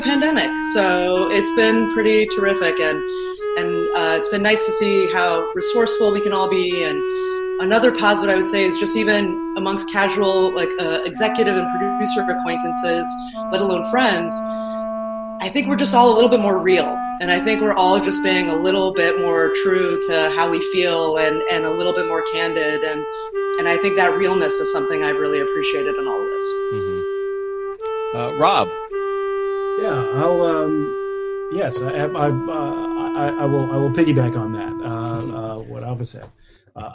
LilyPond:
\new Staff \with { instrumentName = "clarinet" } { \time 4/4 \tempo 4 = 54 dis'4 e'4 fis'4 gis'4 | a'4 gis'4 fis'4 e'4~ | e'4 fis'4 b2 | a2 g8 a8 b8 cis'8 |
d'4 g'2 a'4~ | a'4 g'2.~ | g'4 a'4 g'2~ | g'8 fis'8 e'2. | }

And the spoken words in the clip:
pandemic. So it's been pretty terrific, and and uh, it's been nice to see how resourceful we can all be. And another positive I would say is just even amongst casual like uh, executive and producer acquaintances, let alone friends. I think we're just all a little bit more real, and I think we're all just being a little bit more true to how we feel, and and a little bit more candid, and and I think that realness is something I've really appreciated in all of this. Mm-hmm. Uh, Rob? Yeah, I'll. Um, yes, I, I, uh, I, I will. I will piggyback on that. Uh, uh, what Ava said. Uh,